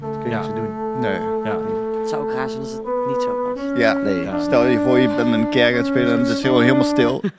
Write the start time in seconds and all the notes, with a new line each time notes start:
0.01 A3
2.83 B3
3.55 C#4
4.30 D4
5.70 C#4
6.41 D4